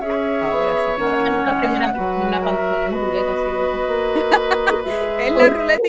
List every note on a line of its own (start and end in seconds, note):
0.00 0.49 C#4
0.00 0.96 G#4
0.00 1.93 C#5
0.00 0.97 E5
0.50 0.98 B3
0.96 1.44 A#3
0.96 1.93 C#4
0.96 2.43 F#5
1.44 1.92 G#3
1.93 2.92 F#3
1.93 4.85 F#4
1.93 2.41 B4
2.41 2.90 A#4
2.41 2.91 E5
2.90 3.87 B3
2.90 5.78 B4
2.90 4.83 D#5
3.87 4.84 A#3
4.83 5.78 G#3
4.83 5.78 G#4
4.83 5.78 E5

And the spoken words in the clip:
acá. Ahora sí yo la tengo en La pantalla con, una, con unos ruletas así, ¿verdad? Es la ruleta